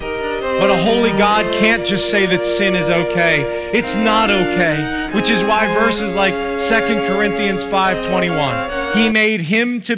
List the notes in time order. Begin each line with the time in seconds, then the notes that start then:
0.00 D#4 G4 A#4 D#5
0.20 D4
0.40 C4 C5
0.86 G3 A#4
1.31 A3 F4 C5
1.73 A#3 A#4 D5
3.81 C4 D#4 F5
4.24 D4 F4
4.67 D#4 F#5
5.11 C4 G#4 G#5
5.52 G#3 G#4 C5
5.96 C#4 C#5 F5
7.81 C4 D#5
8.27 C#4 C#5 F5
8.47 C4
8.68 A#3 C#4 F#5
8.90 D#4